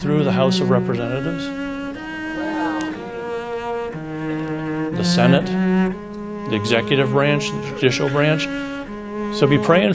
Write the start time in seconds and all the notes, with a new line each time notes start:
0.01 F#3
0.96 C#4
1.94 D#4
2.94 A#3
3.93 D#3
4.92 F3
5.42 F#3
5.91 G#3
7.87 C#4
8.86 G#3